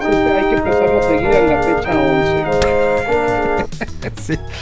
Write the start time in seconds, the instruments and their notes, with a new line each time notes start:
0.00 tuba D#4, trombone D#4, horn G4, trumpet G5
0.64 tuba G#3, horn C5, trumpet F5
1.22 tuba A#3, trombone D4, horn A#4
1.55 horn G#4
1.83 tuba D#3, trombone D#4, horn G4, trumpet G5
2.44 tuba G#3, horn C5, trumpet F5
3.06 tuba A#3, trombone D4, horn A#4
3.34 horn G#4